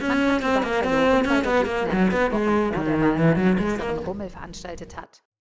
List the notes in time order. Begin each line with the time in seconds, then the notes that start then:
0.00 C#4
0.41 C4
0.62 A#3
0.83 C4
1.25 C#4
1.44 B3
1.65 A#3
1.91 F#3
2.11 B3
2.30 G#3
2.76 D#3
3.17 E3
3.36 F#3
3.58 G#3
3.79 A#3